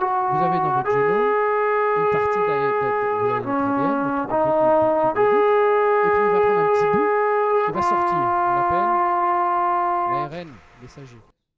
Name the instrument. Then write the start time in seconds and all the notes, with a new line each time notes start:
trombone
0.00 F#4
0.85 G#4
3.42 C#4
4.30 D#4
5.15 G#4
7.73 F4